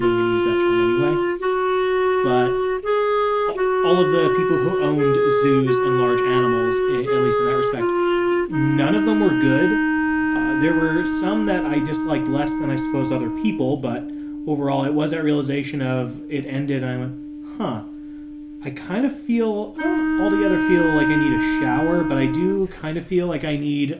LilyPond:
\new Staff \with { instrumentName = "clarinet" } { \time 4/4 \tempo 4 = 85 f'2 fis'2 | gis'4 fis'2 gis'4 | fis'2 gis'4 f'4 | dis'1~ |
dis'2.~ dis'8 d'8~ | d'1~ | d'1 | dis'1 | }